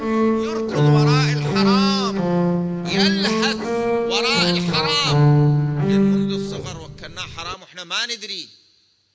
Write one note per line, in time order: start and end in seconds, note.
0.00 0.72 A3
0.75 1.47 D3
1.48 2.17 G3
2.17 2.89 F3
2.91 3.23 G3
3.23 3.59 A3
3.63 4.34 A#3
4.34 4.71 F3
4.72 5.08 D#3
5.09 5.80 D3
5.80 6.52 G3